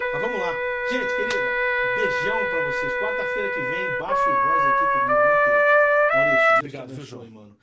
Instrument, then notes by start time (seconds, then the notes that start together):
trumpet
0.00 B4
4.09 C#5
5.08 D5
6.10 E5